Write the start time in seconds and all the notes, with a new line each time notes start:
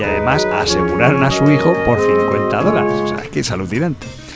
0.00 G#3 D#4 G#4 B4
0.33 F#3
0.66 F3 C#4 C#5
1.28 F#3 A#4 D#5
1.92 G#3 C4 G#4
2.29 F#4
2.57 C#3 G#3 F4 C#5